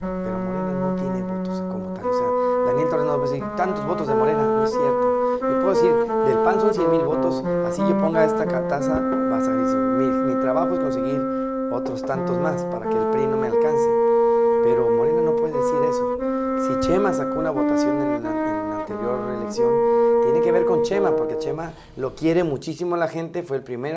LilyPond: \new Staff \with { instrumentName = "bassoon" } { \time 4/4 \tempo 4 = 89 fis2. b4~ | b4 gis4 a4 b4 | c'8 ais8 a4 e8 c8 f8 g8 | a8 f8 c'2.~ |
c'2 f4 a4 | ais2. b4 | c'2 d'4 dis'4 | gis4 ais2 dis4 | }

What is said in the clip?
Pero Morena no tiene votos como tal. O sea, Daniel Torres no puede decir tantos votos de Morena. No es cierto. Yo puedo decir, del PAN son 100 mil votos, así yo ponga esta tasa, vas a decir, mi, mi trabajo es conseguir otros tantos más para que el PRI no me alcance. Pero Morena no puede decir eso. Si Chema sacó una votación en en la anterior elección, tiene que ver con Chema, porque Chema lo quiere muchísimo la gente, fue el primer